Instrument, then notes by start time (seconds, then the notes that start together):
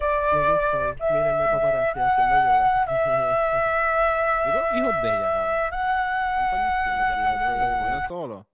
flute
0.00 D5
0.99 E5
1.93 F#5
2.86 E5
5.71 F#5